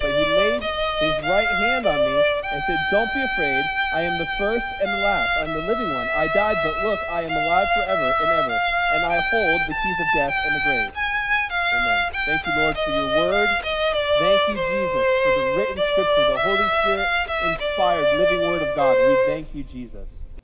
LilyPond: \new Staff \with { instrumentName = "violin" } { \time 4/4 \tempo 4 = 99 d''4 dis''4 f''4 d''4 | g''1 | f''4 e''2. | f''4 e''4 f''4 g''4 |
a''4 g''4 gis''4 f''4 | g''8 f''8 dis''4 f''8 dis''8 d''4 | c''2 d''4 e''4 | f''8 e''8 d''2 c''4 | }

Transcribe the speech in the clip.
but he laid his right hand on me and said, Don't be afraid. I am the first and the last. I'm the living one. I died, but look, I am alive forever and ever and I hold the keys of death and the grave. Amen. Thank you, Lord, for your word. Thank you, Jesus, for the written scripture, the Holy Spirit inspired living word of God. We thank you, Jesus.